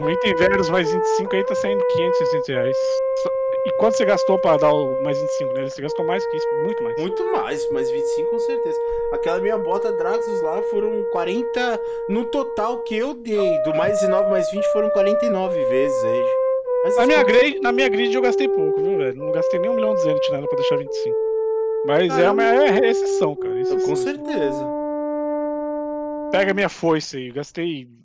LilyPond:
\new Staff \with { instrumentName = "horn" } { \time 4/4 \tempo 4 = 72 b'4 a'8 b'16 c''16 b'4 c''4~ | c''2. ais'4~ | ais'8 a'8 ais'2.~ | ais'1 |
dis''4. d''4 c''4. | b'4 g'2 c''4~ | c''8 b'8 a'4. g'4. | fis'4 d'2. | }